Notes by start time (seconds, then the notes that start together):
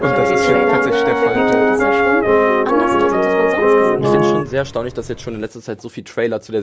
0.00 C#4 G#4 F5
0.44 B3
0.88 A#3 A#4 F#5
1.33 C4 D#4 G#4
1.78 C#4 F5
2.21 G#3 C4 D#5
2.46 F#4
2.67 A#3 C#4 F4 C#5
2.92 G#3
3.11 F#3 A#4 D#5
3.56 G#3 C4 G#4
3.82 F#4
3.97 C#3 G#3 F4 C#5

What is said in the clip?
Und ich habe mir den Trailer angeschaut bei Legion ja. und das sah schon anders aus, als was man sonst gesehen Ich hat. finde schon sehr erstaunlich, dass jetzt schon in letzter Zeit so viel Trailer zu der